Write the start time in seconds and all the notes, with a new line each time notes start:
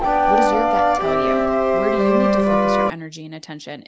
0.00 B3 D4 D5 G5
0.51 F5
0.98 C4 G4 E5
1.47 C5
1.94 G3 D5
2.44 F4 B4